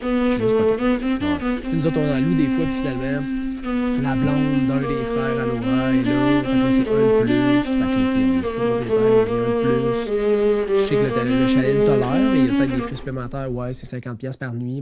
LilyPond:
\new Staff \with { instrumentName = "viola" } { \time 4/4 \tempo 4 = 149 b4 a4 b8 c'8 d'8 b8 | c'1~ | c'4 b4 c'2 | ais2 c'4 d'4 |
c'4 a4 d'4 c'4~ | c'4 ais4 a4 ais4~ | ais4 gis4. g8 gis8 ais8 | c'4 gis4 c'4 cis'8 c'16 ais16 | }